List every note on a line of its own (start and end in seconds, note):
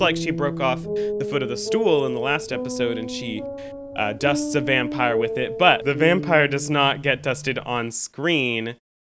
0.00 0.83 E3
0.83 1.64 G#3
1.64 2.49 A3
2.51 3.35 B3
3.35 4.19 C#4
4.23 5.07 D4
5.07 5.92 A3
5.92 6.76 D3